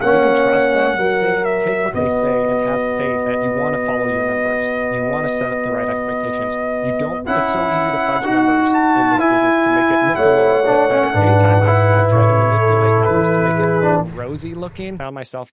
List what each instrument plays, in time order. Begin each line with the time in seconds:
0.00 tuba A#3, trombone C#4, horn C#5, trumpet F#5
0.97 tuba F#3, trombone F#4, horn A#4
1.44 trumpet E5
1.92 tuba B3, horn B4, trumpet D#5
7.25 tuba C#4, trombone E4, trumpet F#5
8.23 tuba D#4, trombone F#4
8.73 trumpet A5
9.17 tuba E4, trombone E4, trumpet G#5
10.15 tuba A3, horn C#5, trumpet F#5
10.65 trombone D4
10.90 trombone C#4
11.13 tuba G#2, trombone D4, horn B4
11.66 trombone E4
12.10 tuba A2, trumpet C#5
12.58 horn A4
13.04 tuba E3, trumpet B4
13.54 horn G#4
13.81 trombone D4